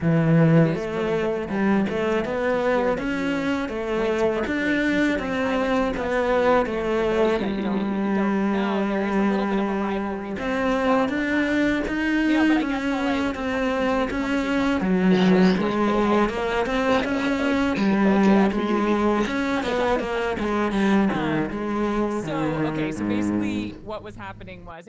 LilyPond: \new Staff \with { instrumentName = "cello" } { \time 4/4 \tempo 4 = 81 e4 a4 g8 a8 b4 | cis'4 a4 d'4 c'4 | b4 a4 g2~ | g2 c'4 d'4 |
dis'4 cis'4 c'4 cis'4 | fis4 gis4 ais8 c'8 cis'4 | g4 gis4 cis'8 b8 ais8 gis8 | g8 dis8 gis4 dis4 gis,4 | }